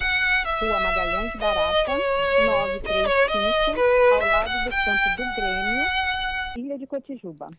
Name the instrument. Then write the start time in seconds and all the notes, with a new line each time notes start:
violin
0.00 F#5
0.45 E5
1.40 D#5
1.86 C#5
2.85 D#5
3.06 C#5
3.28 D#5
3.75 B4
4.20 E5
4.46 F#5
4.70 G5
5.17 F#5